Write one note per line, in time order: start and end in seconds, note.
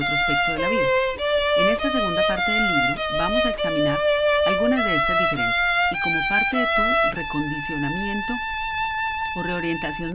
0.00 0.56 F5
0.56 1.16 C5
1.18 1.78 D5
1.78 2.36 D#5
2.36 2.95 F5
2.96 3.55 D#5
3.57 4.76 D5
4.76 5.35 E5
5.35 5.93 F5
5.93 6.53 G5
6.53 7.13 E5
7.14 10.12 A5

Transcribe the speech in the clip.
otro aspecto de la vida. En esta segunda parte del libro vamos a examinar algunas de estas diferencias y como parte de tu recondicionamiento o reorientación